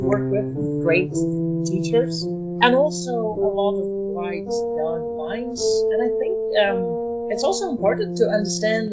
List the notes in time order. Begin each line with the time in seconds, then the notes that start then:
0.00 C3
0.54 D3
1.11 E3
2.20 F3
3.35 G3
4.45 A#3
5.57 A3
6.66 A#3
7.78 F3